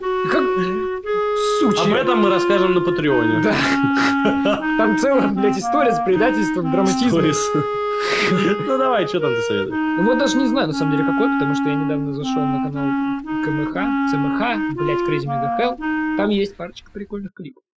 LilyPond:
\new Staff \with { instrumentName = "clarinet" } { \time 4/4 \tempo 4 = 118 fis'2 gis'2 | f'2 dis'4 cis'4~ | cis'4 dis'4 cis'8 c'8 ais4 | dis'4 c'4 gis'2~ |
gis'2 ais'4 dis'4~ | dis'4 cis'2. | c'4 cis'4 dis'4 cis'4~ | cis'8 dis'8 f'4 ais4 dis'4 | }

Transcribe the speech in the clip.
Как... Сучья. Об этом мы расскажем на Патреоне. Да. Там целая, блядь, история с предательством, драматизмом. Ну давай, что там ты советуешь? Вот даже не знаю, на самом деле, какой, потому что я недавно зашел на канал КМХ, ЦМХ, блядь, Crazy Mega Hell. Там есть парочка прикольных клипов.